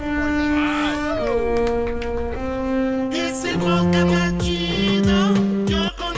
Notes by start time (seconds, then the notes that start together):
0.00 D4
1.18 A#3
2.35 C4
3.53 F3
4.73 G3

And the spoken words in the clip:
volvemos. Es el podcast más chido. Yo con